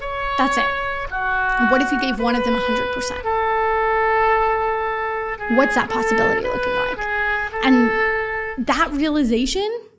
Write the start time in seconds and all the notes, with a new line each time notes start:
0.00 C#5
1.10 F#4
2.18 B4
3.23 A4
5.38 G#4
5.88 A4
6.43 B4
6.96 G#4
7.51 A4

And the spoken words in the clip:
That's it. What if you gave one of them 100%? What's that possibility looking like? And that realization